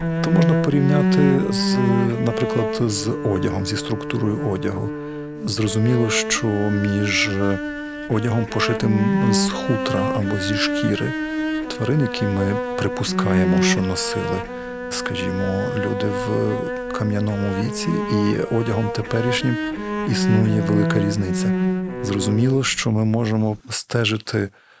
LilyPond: \new Staff \with { instrumentName = "cello" } { \time 4/4 \tempo 4 = 85 e4 fis4 g4 a4 | d1 | a4 d'2~ d'8 ais8 | a8 g4 c'4 d'4 dis'8~ |
dis'8 b2 fis4 ais8~ | ais8 b2.~ b8~ | b8 ais8 gis4 ais4 b8 dis'8 | gis8 fis8 e4 fis4 b,4 | }